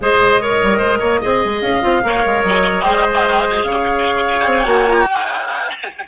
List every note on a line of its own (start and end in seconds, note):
0.01 0.61 G#3
0.01 0.40 G#4
0.01 0.41 C5
0.01 1.61 D#5
0.40 1.21 A#4
0.40 0.77 C#5
0.62 0.80 G3
0.77 1.00 G#3
0.77 0.98 C5
0.99 1.20 A#3
0.99 1.20 C#5
1.21 1.44 C4
1.21 1.81 G#4
1.21 2.02 D#5
1.44 1.61 G#3
1.61 1.82 C#4
1.61 2.42 F5
1.81 2.03 C4
1.81 2.01 F4
2.03 2.23 A#3
2.03 2.84 A#4
2.03 2.84 C#5
2.25 2.43 G#3
2.42 2.84 F#3
2.42 3.64 D#5
2.84 3.63 G#3
2.84 4.65 G#4
2.84 3.65 C5
3.63 4.44 C#3
3.63 5.07 C#5
3.63 4.65 F5
4.45 4.65 C4
4.65 5.06 A#3
4.65 4.85 F#4
4.65 4.87 F#5
4.87 5.07 F4
4.87 5.07 A#5